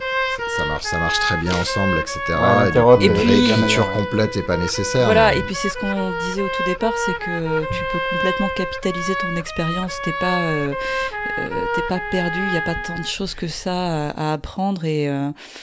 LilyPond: \new Staff \with { instrumentName = "oboe" } { \time 4/4 \tempo 4 = 146 c''4 ais'4 gis'4. ais'8 | c''4 cis''2 b'4~ | b'2. ais'8 b'8~ | b'4. cis''8 b'8 ais'4 c''8~ |
c''8 ais'4 gis'8 ais'8 c''4.~ | c''4. cis''4. dis''4 | cis''2 c''4 gis'4 | ais'4 gis'2. | }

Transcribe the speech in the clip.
ça marche, ça marche très bien ensemble, etc. et, puis, l'écriture complète est pas nécessaire. Voilà. Et puis c'est ce qu'on disait au tout départ, c'est que tu peux complètement capitaliser ton expérience. T'es pas, euh, euh t'es pas perdu. Il y a pas tant de choses que ça à, apprendre et euh,